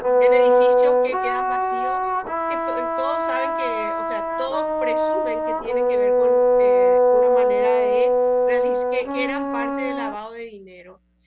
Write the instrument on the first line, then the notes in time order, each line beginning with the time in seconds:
trombone
0.00 B3
1.12 F#4
2.27 E4
4.50 D#4
5.64 B3
9.04 C#4